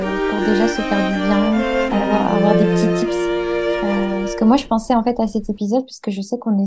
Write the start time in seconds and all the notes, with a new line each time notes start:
0.00 D#4 G4 A#4 G5
0.36 D4 F4
0.75 C4 D#4 D#5
1.13 A#3 D4 D5
1.51 A3 C4 C5 F5
1.90 G3 A#4 D#5
2.25 F3 F4 A4 D5
2.70 D#5
3.03 A#3 A#4 D5